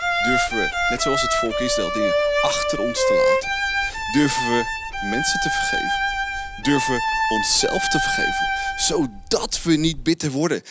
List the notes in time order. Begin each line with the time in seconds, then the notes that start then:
0.00 F5
0.49 G5
0.72 F5
0.99 E5
1.50 D5
2.96 C5
3.42 G5
3.93 A5
4.92 G5
6.62 A5
7.58 G5